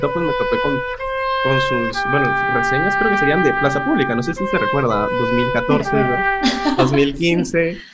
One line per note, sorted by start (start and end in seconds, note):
0.00 0.97 B4
0.98 1.93 C5
1.93 4.35 G4
4.36 4.84 C5
4.89 5.83 B4
5.83 6.80 G4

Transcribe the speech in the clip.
todo, pues me topé con, con sus, bueno, reseñas creo que serían de Plaza Pública, no sé si se recuerda, 2014, 2015.